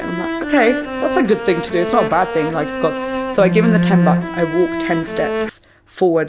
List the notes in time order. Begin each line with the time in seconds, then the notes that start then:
0.00 E4
0.42 D4
0.84 C4
1.25 A#3
1.69 A3
2.11 A#3
2.53 C4
3.38 F3
4.21 E4
5.06 A3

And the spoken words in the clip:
And I'm like, okay, that's a good thing to do. It's not a bad thing. Like if God, so I give him the ten bucks. I walk ten steps forward.